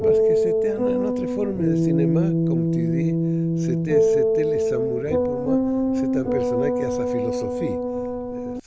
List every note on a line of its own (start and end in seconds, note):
0.00 0.77 A3
0.77 1.55 B3
1.58 3.87 E3
3.87 5.04 A3
5.10 5.45 B3
5.45 6.23 C4
6.25 8.59 B3